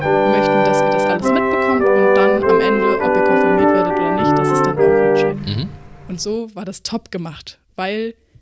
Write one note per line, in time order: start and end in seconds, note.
0.00 1.22 G3
0.00 1.20 D4
0.00 1.19 B4
0.00 1.19 G5
1.20 1.80 C4
1.20 1.77 C4
1.20 2.68 G4
1.20 1.80 E5
1.77 2.37 G3
1.77 2.41 B3
1.77 2.39 D5
2.41 3.02 A3
2.41 2.98 C4
2.41 2.99 C5
2.70 2.97 F#4
2.97 3.28 B3
2.97 4.46 D4
2.97 3.87 G4
2.97 3.58 B4
3.28 3.57 C4
3.58 4.18 D4
3.58 3.87 A4
3.88 4.02 F#4
3.88 4.17 G4
4.02 4.14 E4
4.14 4.76 D3
4.14 4.74 F#4
4.14 4.76 A4
4.48 4.74 C4
4.74 5.36 G3
4.74 5.33 A#3
4.74 5.36 D4
4.74 5.37 G4